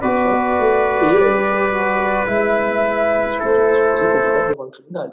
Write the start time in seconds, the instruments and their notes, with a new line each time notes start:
0.00 tuba B3, trombone F#4, trumpet B4, flute D5
0.59 tuba A3
1.14 tuba G3, trombone G4
1.71 trombone F#4
2.25 tuba G#3, trombone E4, flute E5
3.39 tuba A3, trumpet A4, flute C5